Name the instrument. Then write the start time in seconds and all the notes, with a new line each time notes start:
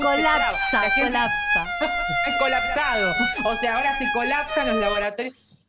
violin
0.00 F5
0.53 G5
1.11 G#5
1.64 F5
2.79 F#5
3.35 G#5
4.48 D#5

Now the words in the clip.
Colapsa, colapsa. colapsado. O sea, ahora se colapsan los laboratorios.